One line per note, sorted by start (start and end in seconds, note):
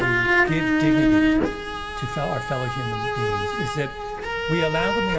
0.00 0.46 F4
0.46 1.40 D#4
1.44 4.23 G#4
4.23 5.16 A#4